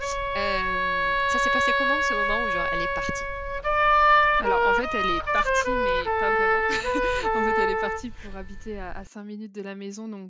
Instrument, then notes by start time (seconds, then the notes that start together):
oboe
0.00 C#5
3.63 D5
4.43 A#4
4.82 D#5
5.26 D5
5.45 C5
5.64 B4
6.05 A4
6.83 B4
7.22 A4